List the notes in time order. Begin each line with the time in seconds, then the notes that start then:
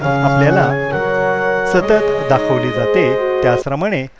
0.00 C#3 G#4 C#5 F5
0.47 F#5
0.70 G#5
0.91 F#3 A#4 F#5
1.80 G#3 G#4 D#5
2.28 D#4
2.73 G#4 C5
3.17 F#4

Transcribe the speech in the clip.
आपल्याला सतत दाखवली जाते. त्याचप्रमाणे